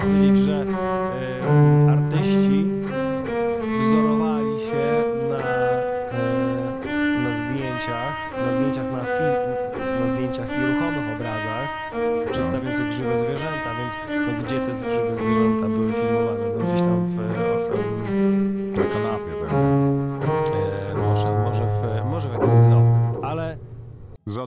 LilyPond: \new Staff \with { instrumentName = "double bass" } { \time 4/4 \tempo 4 = 83 g4 fis4 d4 g4 | c'8 ais8 a4. ais4 b8~ | b8 c'4 d'4 dis'4 c'8~ | c'8 b4 c'4 d'4 dis'8~ |
dis'8 ais8 c'8 d'8 ais8 dis'4 d'8 | c'8 ais8 a4 ais4 f4 | ais8 gis8 g4 gis4 cis4 | dis4 gis,2 ais,4 | }